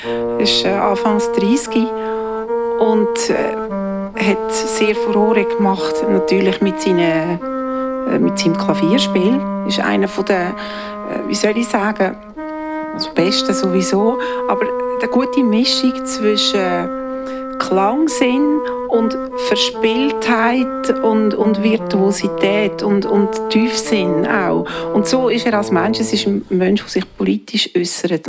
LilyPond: \new Staff \with { instrumentName = "bassoon" } { \time 4/4 \tempo 4 = 73 ais,4 ais4 a4 ais4 | a8 g8 a4 ais4 dis4 | dis'4 c'4 g2 | gis2. dis'4 |
c'4 b2 c'4~ | c'2 b4 c'8 b8 | a4 c'4 g8 f8 e4 | a4 d4 e4 a,4 | }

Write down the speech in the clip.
ist äh, Anfangs 30 und äh, hat sehr Furore gemacht, natürlich mit, seinen, mit seinem Klavierspiel. Ist einer von der, äh, wie soll ich sagen, also Besten sowieso, aber eine gute Mischung zwischen Klangsinn und Verspieltheit und, und Virtuosität und, und Tiefsinn auch. Und so ist er als Mensch, es ist ein Mensch, der sich politisch äußert.